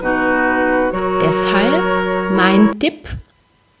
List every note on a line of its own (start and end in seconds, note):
0.00 0.91 B2
0.00 0.90 D#4
0.00 0.93 F#4
0.00 0.91 B4
0.90 2.73 F#3
0.90 2.27 F#4
0.90 2.73 A#4
0.90 2.73 C#5
2.30 2.73 E4